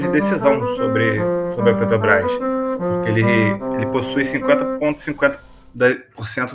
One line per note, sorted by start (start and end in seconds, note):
0.00 0.18 F3
0.18 0.38 G3
0.39 0.58 A3
0.58 0.75 B3
0.75 1.15 C4
1.16 1.56 F3
1.57 1.97 G3
1.99 2.19 A3
2.20 2.39 B3
2.39 2.78 C4
2.78 3.18 F3
3.20 3.57 G3
3.57 4.37 C3
4.40 4.80 C4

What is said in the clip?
de decisão sobre sobre a Petrobras, porque ele ele possui 50,50%